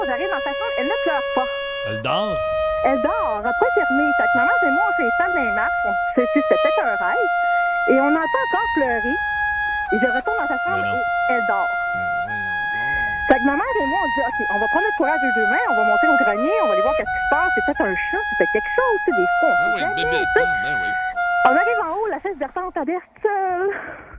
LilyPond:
\new Staff \with { instrumentName = "clarinet" } { \time 4/4 \tempo 4 = 88 cis''2. dis''4~ | dis''4 f''2.~ | f''4 dis''4 f''2 | ais''4 gis''4. fis''8 f''4~ |
f''2 gis''2 | ais''4 gis''4 fis''4 f''4 | dis''4 fis''4 gis''2 | f''4 fis''2 f''4 | }